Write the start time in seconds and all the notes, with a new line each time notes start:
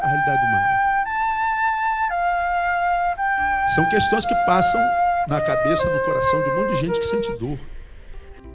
0.00 G5
1.05 A5
2.10 F5
3.17 G5
4.22 F5
5.29 D#5
5.78 C5
6.87 A#4